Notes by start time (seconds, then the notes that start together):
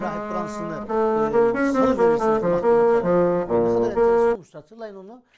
0.00 G#3
0.87 A3
1.32 A#3
1.53 C#4
1.73 C4
1.97 A#3
2.18 A3
2.41 F3
2.61 A#3
3.02 F3
3.47 A#2
3.94 A#3